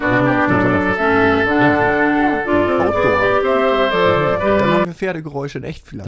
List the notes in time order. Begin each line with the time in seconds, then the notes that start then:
0.00 B3 D4 F#4 D5
0.25 G4
0.48 F#3 A4
0.96 A3 C#4 E5
1.44 D3 D4 F#5
2.44 D4 F4 D5
2.66 C4
2.91 B3 G#4 D5
3.18 G4
3.41 C4 C5 E5
3.89 F3 A4 D5
4.39 G3 G4 B4
4.63 F4